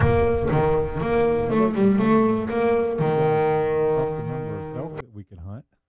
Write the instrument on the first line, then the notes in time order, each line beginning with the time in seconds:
double bass
0.00 A#3
0.50 D#3
1.00 A#3
1.50 A3
1.74 G3
1.98 A3
2.49 A#3
2.99 D#3